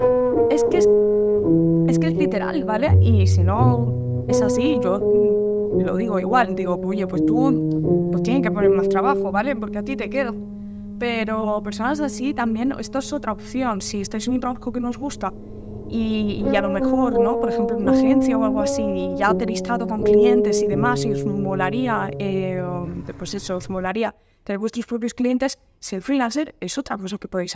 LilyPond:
\new Staff \with { instrumentName = "tuba" } { \time 4/4 \tempo 4 = 84 b8 ais8 gis4 e4 fis4 | fis,4 b,4 b4 gis4 | fis2 dis4 f4 | g4 gis2.~ |
gis1~ | gis2. cis'8 c'8 | ais4 c'4 cis'4 fis4 | gis4 cis2. | }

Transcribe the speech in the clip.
es que es, es que es literal, ¿vale? Y si no es así, yo mm, lo digo igual. Digo, oye, pues tú, pues tienes que poner más trabajo, ¿vale? Porque a ti te quedo. Pero personas así también, esto es otra opción. Si estáis en un trabajo que nos gusta y, a lo mejor, ¿no? Por ejemplo, en una agencia o algo así, y ya tenéis trato con clientes y demás, y os molaría, eh, pues eso, os molaría tener vuestros propios clientes, ser freelancer es otra cosa que podéis